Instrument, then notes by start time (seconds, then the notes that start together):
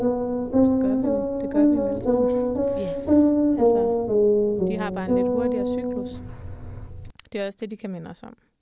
tuba
0.00 B3
0.52 C4
1.03 C#4
1.53 D4
1.74 C#4
2.05 B3
2.55 C#4
3.07 D4
3.58 A#3
4.07 G#3
4.58 F#3
5.07 B3